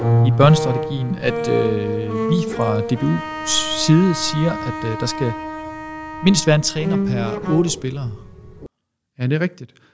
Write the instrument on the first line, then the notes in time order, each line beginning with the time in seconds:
double bass
0.00 A#2
0.42 D#3
1.26 A#3
2.09 A3
2.53 A#3
2.95 D#4
6.82 G3
7.22 G#3
7.44 F#3